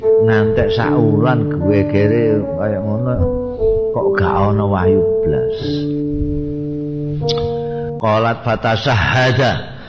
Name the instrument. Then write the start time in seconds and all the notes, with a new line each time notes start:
tuba
0.01 A3
0.81 D3
1.60 D4
2.40 C#4
3.18 B3
3.57 A3
3.99 G3
4.80 A3
5.60 D3
7.21 A#3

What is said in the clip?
ngantek sak wulan gue gere kaya ngono kok gak ana wahyu blas. Qalat fatasahada